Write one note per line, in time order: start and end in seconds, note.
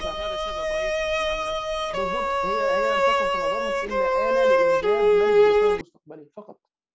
0.00 1.93 D#5
1.93 3.87 C#5
3.89 4.82 C5
4.82 5.79 G#4